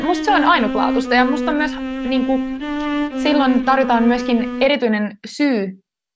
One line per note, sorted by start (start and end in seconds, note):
0.00 0.26 D#4
0.26 0.52 D4
0.53 1.04 C4
1.04 1.55 B3
1.55 2.59 C4
2.60 3.10 D4
3.10 3.62 C4
3.64 4.66 B3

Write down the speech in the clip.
Musta se on ainutlaatuista ja musta myös niin kuin, silloin tarjotaan myöskin erityinen syy